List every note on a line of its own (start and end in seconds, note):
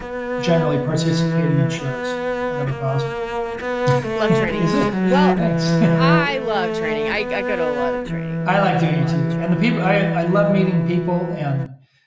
0.00 0.88 B3
0.88 1.77 E3
1.77 2.67 B3
2.69 3.59 A#3
3.60 4.03 B3
4.03 4.47 A3
4.51 4.92 G#3
4.92 5.37 F#3
5.38 6.26 E3
6.26 7.15 A3
7.16 8.05 B3
8.08 11.66 E3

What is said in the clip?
generally participating in shows whenever possible. Love training. Is it? Well, Thanks. I love training. I, I go to a lot of training. I like doing it too, and the people I, I love meeting people, and